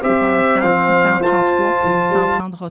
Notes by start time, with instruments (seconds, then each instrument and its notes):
0.00 tuba C4, trombone G4, horn C5, trumpet E5
0.61 tuba F3, trombone C4, trumpet F5
1.20 tuba F4, trombone F4, trumpet A5
1.83 tuba F3
2.10 tuba G3